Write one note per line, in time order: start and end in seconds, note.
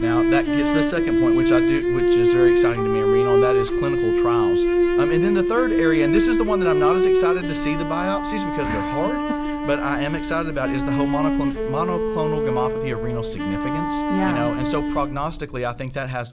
0.00 0.45 E4
0.45 0.91 D4
0.96 1.81 E4
1.81 2.74 F4
2.75 3.67 G4
3.69 5.53 F4
5.56 6.46 E4
6.46 7.38 F#4
7.41 10.62 D4
10.62 11.54 C#4
11.55 13.37 A3
13.37 15.22 D4